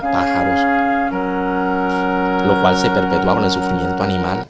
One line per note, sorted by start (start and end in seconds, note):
0.00 1.10 C#3
0.00 4.44 C#4
0.00 1.11 G#4
0.00 1.11 F5
1.10 4.44 F#3
1.10 4.44 A#4
1.10 4.44 F#5